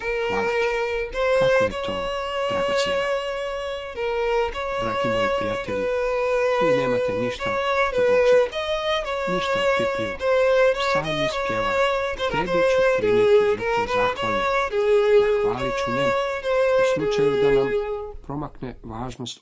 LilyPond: \new Staff \with { instrumentName = "violin" } { \time 4/4 \tempo 4 = 106 ais'2 c''4 cis''4~ | cis''2. ais'4 | cis''2 b'2~ | b'4 cis''4 b'4 dis''4 |
cis''2 c''4 cis''8 dis''8 | cis''4. c''16 ais'16 c''4 gis'4 | ais'8 b'8 cis''4 gis'4. cis''8~ | cis''4 c''4 gis'2 | }